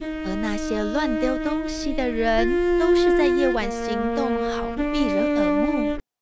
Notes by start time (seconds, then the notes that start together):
0.00 D#4
2.37 F4
3.60 A#3
4.77 D4